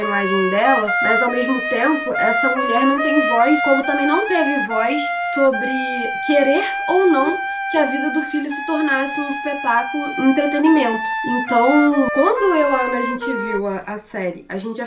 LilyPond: \new Staff \with { instrumentName = "trumpet" } { \time 4/4 \tempo 4 = 141 cis''4. dis''8 f''4 dis''4~ | dis''4 f''4 cis''4 dis''4 | f''4 g''4 gis''4 f''4~ | f''4 g''2.~ |
g''1 | gis''2. g''4~ | g''4 a''2 f''4 | d''4 c''2 ais'4 | }